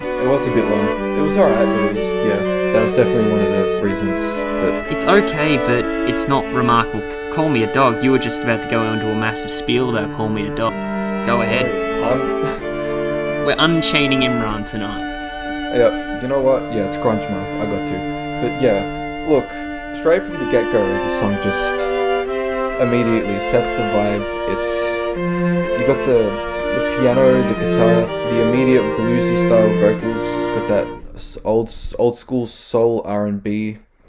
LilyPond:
<<
  \new Staff \with { instrumentName = "violin" } { \time 4/4 \tempo 4 = 62 b'4. cis''8 d''4 dis''4 | e''2. fis''4~ | fis''2. e''4~ | e''4 d''4 e''4 fis''4~ |
fis''4 f''2.~ | f''4 a''4 g''8 f''8 e''4 | f''4 d''4 c''4 d''4 | dis''4 d''8 c''4. ais'4 | }
  \new Staff \with { instrumentName = "violin" } { \time 4/4 fis'4 g'4 a'8 c''8 a'4 | b'4 a'2.~ | a'2. ais'4 | a'8 g'8 f'4 a'2~ |
a'1~ | a'4 d''2 c''4~ | c''4 ais'4 c''4 ais'4~ | ais'8 a'8 ais'4. a'8 f'4 | }
  \new Staff \with { instrumentName = "viola" } { \time 4/4 d'4. e'8 fis'2 | e'8 d'8 cis'8 d'8 e'8 cis'8 d'4~ | d'1 | cis'4 a4 cis'4 d'4~ |
d'1~ | d'4 f'4 g'2 | f'1 | dis'8 f'8 g'4 f'8. dis'16 d'4 | }
  \new Staff \with { instrumentName = "cello" } { \time 4/4 b8 a8 g4 fis2 | gis4 a8 b8 cis'8 a8 d'4~ | d'2 d4 g4 | a4 d4 a4 d'4~ |
d'4 d2. | d'4. c'8 b4 c'8 ais8 | a4 ais4 f8 a8 ais8 d'8 | g8 f8 dis4 f4 ais,4 | }
>>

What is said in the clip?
it was a bit long. It was alright, but it was yeah. That was definitely one of the reasons that It's okay, but it's not remarkable. C- Call me a dog. You were just about to go into a massive spiel about call me a dog. Go ahead. Oi, We're unchaining Imran tonight. Yeah, you know what? Yeah, it's grunge month. I got to. But yeah, look, straight from the get go, the song just immediately sets the vibe. It's you got the the piano, the guitar, the immediate bluesy style vocals. Got that old old school soul R and B